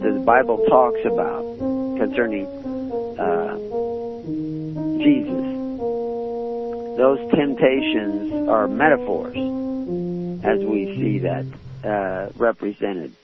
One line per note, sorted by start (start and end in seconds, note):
0.00 0.26 C4
0.28 0.54 A#3
0.55 1.05 A3
1.05 1.58 A#3
1.59 2.11 C4
2.11 2.63 C#4
2.63 2.89 C4
2.89 3.16 A#3
3.20 3.71 G#3
3.71 4.23 A#3
4.23 4.75 D#3
4.75 5.00 D#4
5.00 5.26 D4
5.27 5.78 C4
5.78 7.75 A#3
7.76 8.29 D#4
8.30 8.56 D4
8.57 8.81 C4
8.81 9.34 B3
9.34 9.86 C4
9.86 10.39 F3
10.43 10.94 G3
10.94 11.47 C3